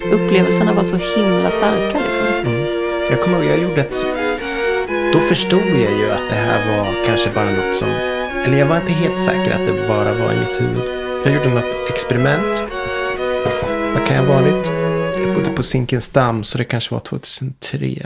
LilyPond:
<<
  \new Staff \with { instrumentName = "violin" } { \time 4/4 \tempo 4 = 123 c''2 d''4 dis''4 | f''4 d''2. | dis''8 f''8 fis''4 gis''4 ais''4 | b''8 ais''8 gis''4 ais''8 gis''8 fis''4 |
gis''2 ais''2 | fis''2 dis''2~ | dis''4 e''4 fis''4 dis''4 | e''4 dis''4 cis''2 | }
  \new Staff \with { instrumentName = "violin" } { \time 4/4 a'2 ais'2 | c''4 ais'2. | fis'8 gis'8 ais'4 b'4 ais'4 | dis''2 d''4 ais'4 |
dis''4 cis''2.~ | cis''2 b'2~ | b'2 cis''4 b'4~ | b'8 ais'8 b'2 ais'4 | }
  \new Staff \with { instrumentName = "viola" } { \time 4/4 f'2. g'4 | f'1 | dis'4 cis'8 fis'8 f'4 fis'4~ | fis'4 f'8 dis'8 f'4 fis'4~ |
fis'4 f'4 fis'2~ | fis'1~ | fis'4 gis'4 fis'2 | e'4 fis'4 gis'4 fis'8 e'8 | }
  \new Staff \with { instrumentName = "cello" } { \time 4/4 f2 ais4 a8 g8 | a4 ais2. | b4 ais4 gis4 fis4 | b2 ais4 dis'8 cis'8 |
b4 cis'4 fis2 | ais2 b2 | ais4 gis4 ais4 b8 ais8 | gis4 fis4 e4 fis4 | }
>>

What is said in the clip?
Upplevelserna var så himla starka liksom. Mm. Jag kommer jag gjorde ett... Då förstod jag ju att det här var kanske bara något som... Eller jag var inte helt säker att det bara var i mitt huvud. Jag gjorde något experiment. Vad kan jag ha varit? Jag bodde på Zinkensdamm så det kanske var 2003.